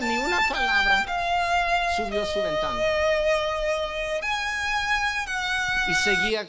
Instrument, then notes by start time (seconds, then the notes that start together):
violin
0.00 A5
0.54 G5
1.07 F5
2.11 D#5
4.22 G#5
5.26 F#5